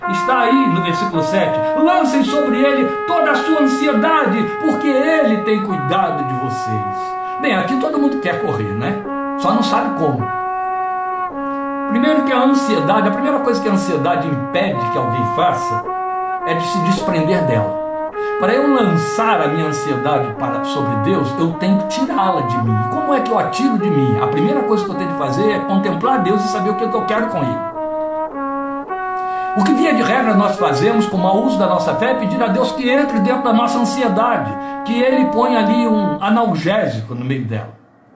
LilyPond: \new Staff \with { instrumentName = "trombone" } { \time 4/4 \tempo 4 = 53 f'4 dis'4 gis'2~ | gis'4 fis'2 gis'4 | cis'4 fis'4 cis'2~ | cis'4 f'4 fis'8 f'8 dis'4 |
gis'2 cis'4 dis'8 f'8 | fis'4 gis'4 cis'4 fis'4 | e'8 dis'8 cis'8 fis'4. gis'8 dis'8~ | dis'4 cis'2 d'4 | }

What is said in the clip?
Está aí no versículo 7. Lancem sobre ele toda a sua ansiedade, porque ele tem cuidado de vocês. Bem, aqui todo mundo quer correr, né? Só não sabe como. Primeiro que a ansiedade, a primeira coisa que a ansiedade impede que alguém faça é de se desprender dela. Para eu lançar a minha ansiedade para, sobre Deus, eu tenho que tirá-la de mim. E como é que eu atiro de mim? A primeira coisa que eu tenho de fazer é contemplar Deus e saber o que, é que eu quero com Ele. O que via de regra nós fazemos com o mau uso da nossa fé é pedir a Deus que entre dentro da nossa ansiedade, que Ele ponha ali um analgésico no meio dela.